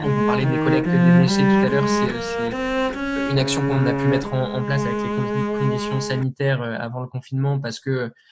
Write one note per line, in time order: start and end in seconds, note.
0.02 0.42 G#3
0.42 0.84 D#3
0.85 1.27 F3
1.27 1.67 G3
1.67 2.09 G#3
2.10 2.51 A#3
2.51 2.93 C4
2.94 3.36 C#4
3.40 4.22 C#3
4.22 6.23 G#3